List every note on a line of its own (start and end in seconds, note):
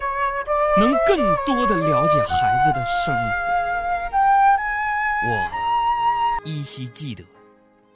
0.00 0.45 C#5
0.46 0.92 D5
0.92 1.15 E5
1.16 1.36 D5
1.36 1.81 C#5
1.81 2.27 D5
2.28 2.73 F#5
2.73 4.10 F5
4.12 4.57 G5
4.57 5.48 G#5
5.51 6.39 A#5